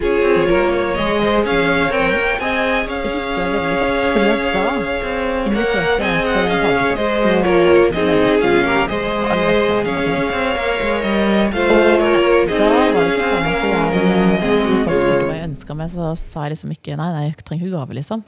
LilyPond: <<
  \new Staff \with { instrumentName = "violin" } { \time 4/4 \tempo 4 = 125 cis''2 dis''4 f''4 | g''4 gis''4 f''2~ | f''2.~ f''8 fis''8~ | fis''8 gis''8 fis''8 f''4 dis''4 cis''8~ |
cis''8 dis''4 f''4 dis''4.~ | dis''8 f''2~ f''8 dis''4 | f''4 cis''4 dis''4 f''4~ | f''4 dis''2 cis''4 | }
  \new Staff \with { instrumentName = "violin" } { \time 4/4 gis'4 ais'8 cis''4 c''8 cis''4~ | cis''4 dis''4 cis''2~ | cis''1~ | cis''8 dis''4. cis''8 c''4 ais'8~ |
ais'8 gis'4. ais'8 c''4.~ | c''8 cis''2.~ cis''8 | c''4 ais'4 gis'2 | ais'2 gis'8 fis'8 f'4 | }
  \new Staff \with { instrumentName = "viola" } { \time 4/4 f'2 gis'2 | ais'4 gis'2.~ | gis'2.~ gis'8 ais'8~ | ais'8 gis'2~ gis'8 fis'8 f'8~ |
f'8 dis'4 f'8 g'8 gis'4.~ | gis'2 ais'2 | f'2 dis'4 cis'4~ | cis'2 c'4 gis4 | }
  \new Staff \with { instrumentName = "cello" } { \time 4/4 cis'8 c'8 ais4 gis4 cis'4 | c'8 ais8 c'4 cis'2~ | cis'2~ cis'8 c'4 ais8~ | ais8 c'4 cis'4 gis4 ais8~ |
ais8 c'4 cis'4 gis4.~ | gis8 cis'4 c'8 ais8 gis8 g4 | a4 ais4 c'4 cis'8 c'8 | ais8 gis8 fis4 gis4 cis4 | }
>>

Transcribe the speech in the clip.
Det begynner jo faktisk å bli noen år siden nå. Det husker jeg veldig godt, fordi at da inviterte jeg til hagefest med de menneskene jeg var aller mest glad i hadde rundt meg. Og da var det ikke sånn at jeg, eh, når folk spurte hva jeg ønska meg, så sa jeg liksom ikke nei, nei, jeg trenger ikke gave, liksom.